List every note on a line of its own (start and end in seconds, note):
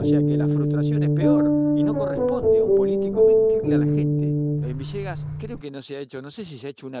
0.00 1.19 D3
1.19 1.92 D4
1.92 2.16 C#4
2.17 2.41 B3
2.42 2.65 A3
2.65 3.14 G3
3.14 3.62 A3
3.63 4.60 D3